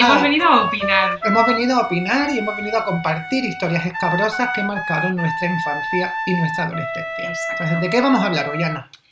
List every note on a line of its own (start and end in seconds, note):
0.00 0.36 B4
0.39 0.79 C#5
0.80 1.20 D5
1.21 1.59 E5
1.59 3.91 F#5
3.93 4.31 A5
4.31 4.71 F#5
4.74 5.14 G#5
5.17 6.72 A5
6.72 8.83 E5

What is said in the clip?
Hemos venido a opinar. Hemos venido a opinar y hemos venido a compartir historias escabrosas que marcaron nuestra infancia y nuestra adolescencia. Exacto. Entonces, ¿de qué vamos a hablar hoy, Ana?